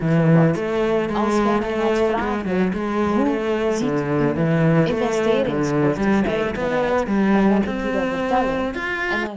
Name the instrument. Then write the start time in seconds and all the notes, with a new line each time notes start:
cello
0.00 E3
0.55 A3
1.09 G#3
1.62 A3
2.20 G#3
2.45 F#3
2.73 G#3
3.26 A3
3.81 D3
4.35 E3
4.90 A3
5.45 D3
5.96 G3
6.27 A3
6.55 B3
7.06 G3
7.66 C4
8.74 F4